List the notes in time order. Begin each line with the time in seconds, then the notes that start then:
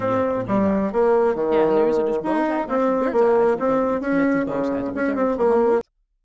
0.00 C4
0.47 G3
0.92 A#3
1.35 D#3
2.23 D#4
2.68 C4
3.12 A#3
3.59 C4
4.01 C#4
4.47 C#3
4.95 C#4
5.15 C4
5.37 A#3